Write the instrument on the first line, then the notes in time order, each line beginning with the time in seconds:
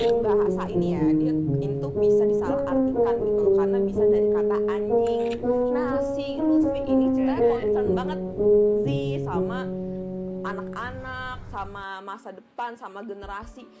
tuba
0.00 A#3
0.23 G#3
0.45 F#3
0.74 F3
0.96 D#3
1.46 C#3
1.94 G#3
2.46 C#4
2.69 C4
2.95 A#3
3.19 G#3
3.43 G3
3.94 G#3
4.89 A#3
5.43 B3
5.89 C#4
6.37 D#4
6.62 C#4
6.87 C4
7.37 A#3
7.61 G#3
7.86 F#3
8.38 G#3
8.84 C#3
9.33 F#3